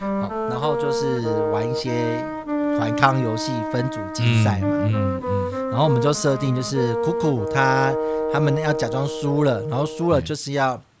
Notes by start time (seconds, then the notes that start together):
0.00 G3
0.28 A3
0.60 A#3
1.21 D#3
1.85 D#4
2.46 D4
3.05 D#4
4.59 D4
4.91 C4
5.20 B3
5.50 C4
5.81 A#3
6.11 G#3
6.73 A#3
7.34 D#3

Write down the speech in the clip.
好，然后就是玩一些团康游戏分组竞赛嘛。哦嗯嗯然后我们就设定就是苦苦他他们要假装输了，然后输了就是要